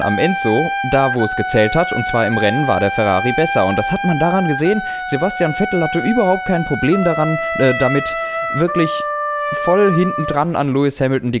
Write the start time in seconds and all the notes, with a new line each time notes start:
0.00 G5
1.17 F#5
2.31 G5
4.63 F#5
6.91 E5
8.66 D5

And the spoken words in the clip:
am Ende so, da wo es gezählt hat, und zwar im Rennen war der Ferrari besser. Und das hat man daran gesehen. Sebastian Vettel hatte überhaupt kein Problem daran, äh, damit wirklich voll hinten dran an Lewis Hamilton die